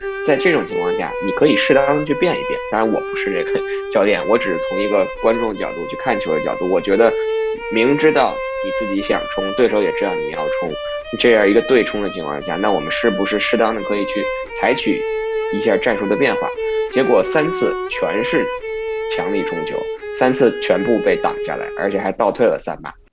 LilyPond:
\new Staff \with { instrumentName = "violin" } { \time 4/4 \tempo 4 = 87 g'4 a'8 b'8 c''4 b'4 | g'2 c''4. b'8 | c''2 a'4 ais'4 | c''4 d''4 ais'4 c''8 d''8 |
dis''2 d''2 | c''4 ais'8 a'4. b'4 | a'8 g'8 fis'4 b'4 a'4~ | a'4 gis'2. | }